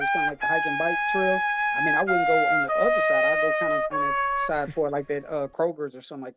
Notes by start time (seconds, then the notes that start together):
0.00 G5
0.40 G#5
2.07 F5
2.68 D#5
3.91 C#5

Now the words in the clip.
It's kind of like the hike and bike trail. I mean, I wouldn't go on the other side. I go kind of on that side toward like that uh Kroger's or something like